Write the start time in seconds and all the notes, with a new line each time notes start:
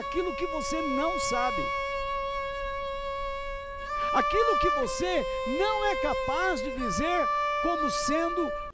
0.00 C#5
3.86 D5
4.84 C5
6.79 D5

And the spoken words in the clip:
aquilo que você não sabe. Aquilo que você não é capaz de dizer como sendo